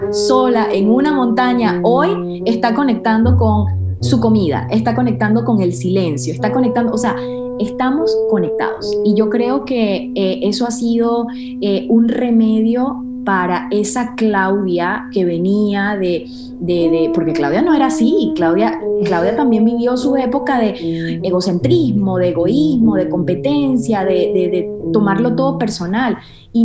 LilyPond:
\new Staff \with { instrumentName = "tuba" } { \time 4/4 \tempo 4 = 75 gis4 fis4 f4 fis4 | fis,4 b,2. | b2 a4 gis4 | b1~ |
b1~ | b4 e'4 dis'4 e'8 gis8 | ais4 b4 e8 fis8 b,4 | e8 dis8 cis4 gis4 e4 | }